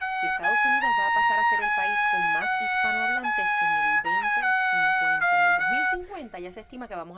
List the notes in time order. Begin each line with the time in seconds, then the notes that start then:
0.00 F#5
0.42 G#5
0.81 A#5
1.61 G#5
2.41 F#5
3.22 G#5
4.04 A#5
4.22 G#5
4.42 F#5
5.20 F5
5.59 F#5